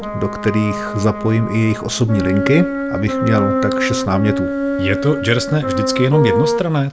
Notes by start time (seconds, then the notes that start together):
0.00 G#3
2.07 C#4
3.06 C4
4.07 C#4
5.60 C4
6.10 A#3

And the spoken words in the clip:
do kterých zapojím i jejich osobní linky, abych měl tak šest námětů. Je to, Jersne, vždycky jenom jednostrané?